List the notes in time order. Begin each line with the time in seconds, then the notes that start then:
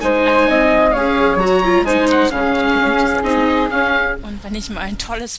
0.00 G#3 D#4 C5 G#5
0.48 C4 D#5
0.90 C#4 G#4 C#5 F5
1.36 F#3 F#4 A#5
1.64 F4
1.82 G#3 D#4 C5 G#5
2.10 F#5
2.30 C#3 C#4 F5
2.36 G#4
2.80 C#4
3.23 C4 D#4 D#5
3.70 C#4 F5